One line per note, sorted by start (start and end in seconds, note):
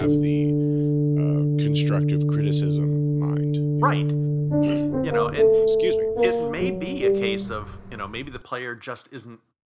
0.00 4.51 D3
4.51 4.92 D4
4.92 5.11 C4
5.11 5.31 A#3
5.36 6.16 A3
6.16 6.57 A#3
6.59 7.00 F#3
7.00 7.41 G3